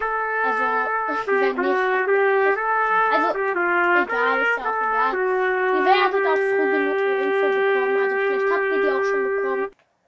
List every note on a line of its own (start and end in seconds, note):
0.00 1.27 A4
1.27 1.52 G4
1.57 2.07 F#4
2.07 2.55 G4
2.55 3.32 A4
3.34 3.55 G4
3.55 4.06 F4
4.08 4.59 A#4
4.63 5.13 A4
5.13 6.12 F#4
6.12 9.71 G4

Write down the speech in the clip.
Also, wenn nicht, habt ihr Pech. Also, egal, ist ja auch egal. Ihr werdet auch früh genug eine Info bekommen. Also, vielleicht habt ihr die auch schon bekommen.